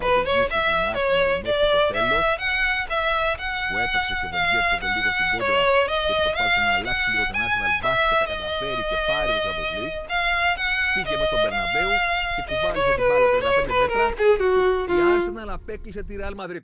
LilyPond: \new Staff \with { instrumentName = "violin" } { \time 4/4 \tempo 4 = 125 b'8 cis''8 e''4 cis''4 d''4 | e''4 fis''4 e''4 fis''4~ | fis''4 f''4 fis''4~ fis''16 cis''8.~ | cis''16 dis''4 f''4 fis''4 gis''8.~ |
gis''16 e''4 dis''2~ dis''8.~ | dis''4 f''4 fis''4 dis''4 | f''2 dis''8 cis''8 b'4 | cis''8 b'8 ais'8 gis'8 fis'4 f'4 | }